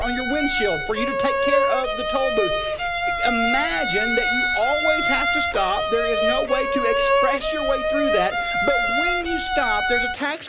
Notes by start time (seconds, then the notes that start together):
0.01 F#5
0.94 C#5
1.83 D#5
2.78 F5
3.70 F#5
4.61 F5
5.55 D#5
6.47 C#5
7.40 D#5
8.30 F5
9.25 F#5